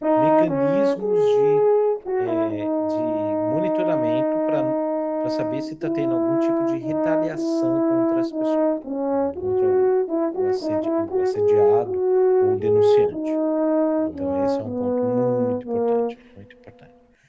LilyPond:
\new Staff \with { instrumentName = "horn" } { \time 4/4 \tempo 4 = 119 dis'4 cis'4 gis'2 | fis'8 e'8 dis'2.~ | dis'2.~ dis'8 e'8~ | e'4. dis'4 e'4.~ |
e'8 dis'4 cis'4 fis'4. | e'8 fis'8 dis'8 e'8 fis'8 gis'4 fis'8~ | fis'4 gis'4 dis'2 | cis'4 b2 ais4 | }